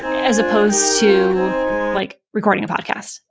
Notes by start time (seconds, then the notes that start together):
0.00 C4 D#4 C5 G#5
0.34 D4 F4
0.67 D#4 G4 A#4 G5
0.97 C#4 F4
1.33 C4 D#4 C5 G#5
1.70 G#3